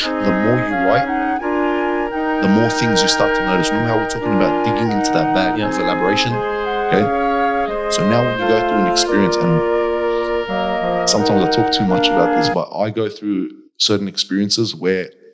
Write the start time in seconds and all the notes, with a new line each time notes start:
0.00 C4 D#4 G#4 D#5
0.67 C#4 F5
1.03 D#4 F#5
1.38 D4 F4 A#4 G#5
2.09 D#4 G5
2.81 D#3
3.48 D#4
4.20 D4 F4 G#5
4.86 D#4 F#5
5.60 C4 G#4 G#5
6.28 G#3 G#4 C5
6.64 F#5
6.99 C#4 C#5 F5
7.66 G#3 C5 D#5
8.37 A3 F4 F5
9.06 A#3 A#4 D5
10.45 F#3 A#3 D#5
10.80 F3
11.16 D#3 D#4 F#5
11.85 A#3 D4 F5
12.22 G#4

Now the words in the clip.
the more you write, the more things you start to notice. Remember how we're talking about digging into that bag Yeah. of elaboration? Okay. So now when you go through an experience, and sometimes I talk too much about this, but I go through certain experiences where